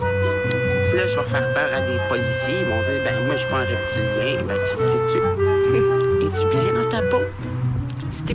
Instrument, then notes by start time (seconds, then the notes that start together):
clarinet
0.00 B4
1.30 C5
4.46 B4
4.77 A4
5.36 G4
6.32 A4
6.95 B4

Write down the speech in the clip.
Là, je vais faire peur à des policiers. Ils vont dire, ben moi, je suis pas un reptilien. Ben, tu le sais-tu? Es-tu bien dans ta peau? Si t'es